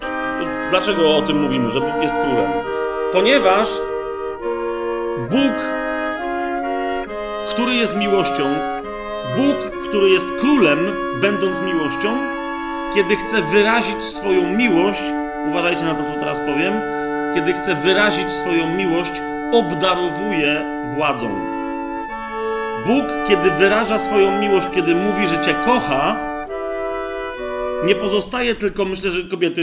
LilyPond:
<<
  \new Staff \with { instrumentName = "flute" } { \time 4/4 \tempo 4 = 68 dis''2 f''4 dis''4~ | dis''4 cis''4 dis''4 f''4 | dis''4 f''8 fis''8 dis''4 cis''4~ | cis''4 gis''4 a''2 |
fis''1~ | fis''1 | a''2 fis''4 g''4 | fis''2 e''4 d''4 | }
  \new Staff \with { instrumentName = "oboe" } { \time 4/4 g'8 gis'8 ais'2.~ | ais'2 gis'4. ais'8 | c''4 cis''4 c''4 cis''4~ | cis''1 |
a'1~ | a'1~ | a'4 cis''4 d''4 e''4 | d''2 b'2 | }
  \new Staff \with { instrumentName = "clarinet" } { \time 4/4 dis'2 d'4 g'4~ | g'4 f'4 dis'4 f'8 fis'8 | gis'2~ gis'8 fis'8 f'4~ | f'4 e'2. |
d'1~ | d'1 | e'4 a'2.~ | a'2 g'4 fis'4 | }
  \new Staff \with { instrumentName = "bassoon" } { \time 4/4 c'4 g4 ais4 dis4~ | dis4 ais4 c'4 cis'4 | gis4 cis'4 gis4 cis'4~ | cis'2. a4 |
d'2 d2~ | d2 d'2 | cis'4 a4 d'4 cis'4 | d'2 e'4 b4 | }
>>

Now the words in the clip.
yy, dlaczego o tym mówimy, że Bóg jest królem? Ponieważ Bóg, który jest miłością, Bóg, który jest królem, będąc miłością, kiedy chce wyrazić swoją miłość, uważajcie na to, co teraz powiem, kiedy chce wyrazić swoją miłość, obdarowuje władzą. Bóg, kiedy wyraża swoją miłość, kiedy mówi, że cię kocha, nie pozostaje tylko, myślę, że kobiety